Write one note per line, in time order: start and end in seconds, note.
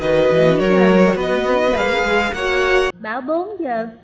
0.00 0.29 D#3
0.00 1.74 F#4
0.00 0.59 B4
0.00 0.59 D#5
0.31 0.59 E3
0.59 1.14 F#3
0.59 1.16 A#4
0.59 1.17 C#5
1.14 1.72 B3
1.14 2.32 B4
1.20 1.76 D#5
1.74 2.03 A#3
1.74 2.32 G#4
1.74 2.33 F5
2.03 2.32 G#3
2.33 2.90 A#3
2.33 2.90 F#4
2.33 2.90 C#5
2.33 2.90 F#5